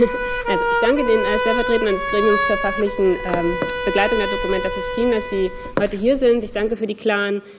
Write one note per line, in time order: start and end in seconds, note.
0.00 0.44 B4
0.44 0.92 A#4
0.95 1.87 B4
1.87 2.83 C#5
2.85 5.73 B4